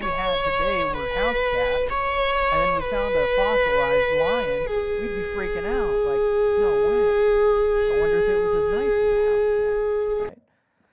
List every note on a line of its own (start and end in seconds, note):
0.02 0.94 C#5
0.94 1.87 B4
1.90 2.80 C#5
2.80 4.66 B4
4.66 10.29 G#4